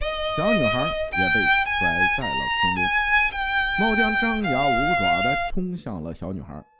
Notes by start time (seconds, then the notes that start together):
0.01 D#5
1.12 G5
1.65 G#5
2.21 A#5
2.76 G#5
3.31 G5
4.43 F5